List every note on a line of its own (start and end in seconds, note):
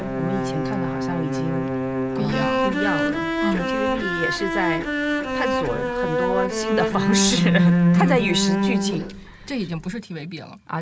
0.00 2.29 C3
2.31 2.72 C4
2.72 3.13 D4
3.13 3.55 E4
3.58 3.99 C4
4.01 4.39 F4
4.39 4.80 E4
4.84 5.24 D4
5.24 5.66 C4
5.66 6.49 B3
6.49 6.91 A3
6.91 7.33 G3
7.33 8.16 F3
8.16 8.99 G3